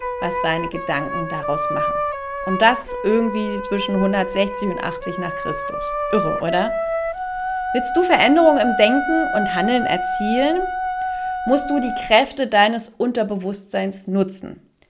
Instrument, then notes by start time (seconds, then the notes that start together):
flute
0.00 B4
0.72 C#5
1.42 D5
2.11 C#5
2.86 B4
5.01 C#5
5.69 D5
6.43 E5
7.12 F#5